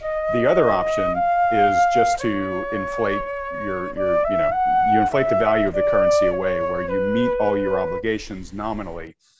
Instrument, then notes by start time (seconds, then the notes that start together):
flute
0.00 D#5
1.14 F5
2.18 C#5
3.95 D5
4.24 E5
4.51 F#5
5.10 E5
5.72 D5
6.31 C#5
6.88 B4